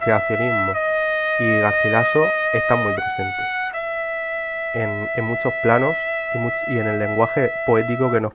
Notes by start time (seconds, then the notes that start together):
0.00 E5
0.74 D#5
2.97 F#5
3.73 E5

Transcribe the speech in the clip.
creacionismo y Garcilaso están muy presentes. En, en muchos planos y, en el lenguaje poético que nos